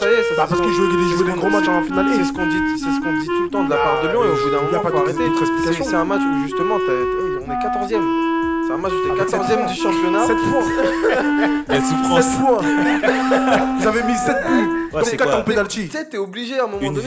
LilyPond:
\new Staff \with { instrumentName = "clarinet" } { \time 4/4 \tempo 4 = 129 ais'4 f'2 dis'4 | cis'4 dis'4 cis'8 dis'8 f'8 cis'8 | ais'4 gis'4. fis'8 e'4~ | e'8 dis'8 cis'4 fis'2 |
b4 e'2 fis'4 | b4 e'2. | d'4 c'2 d'4 | c'2 b4 e'4 | }